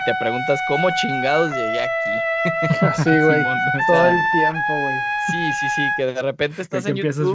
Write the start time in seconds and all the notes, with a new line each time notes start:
0.00 F#5
1.50 E5
3.05 F#5
3.77 A5
4.53 G#5